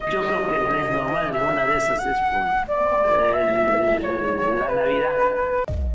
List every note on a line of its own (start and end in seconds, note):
0.00 1.32 D#5
1.32 1.98 E5
1.98 2.65 F#5
2.67 3.32 D5
3.32 3.99 E5
4.02 4.68 C#5
4.68 5.65 B4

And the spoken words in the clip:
Yo creo que no es normal, ninguna de esas es por la Navidad.